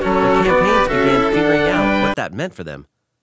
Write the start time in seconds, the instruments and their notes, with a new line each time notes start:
0.00 bassoon F#3, cello C#4, violin F#4, oboe A4
0.46 cello B3, bassoon B3, oboe D5
0.67 cello G4, violin B4
0.86 bassoon C#4, cello F#4, violin A4, oboe E5
1.10 cello E4
1.31 bassoon D4, cello D4, oboe F#5
1.71 bassoon G3, violin B4, oboe G5